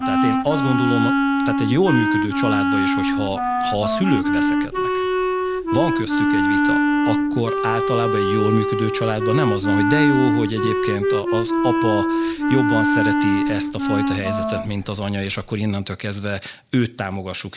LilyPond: \new Staff \with { instrumentName = "clarinet" } { \time 4/4 \tempo 4 = 131 c'4 cis'2. | dis'4 cis'2~ cis'16 b8.~ | b16 a8 cis'8 d'4 fis'4.~ fis'16~ | fis'16 e'4 d'2~ d'8.~ |
d'16 g'2.~ g'8. | fis'4 d'2 fis'4 | g'8 f'8 e'2 d'4~ | d'2 cis'4 a4 | }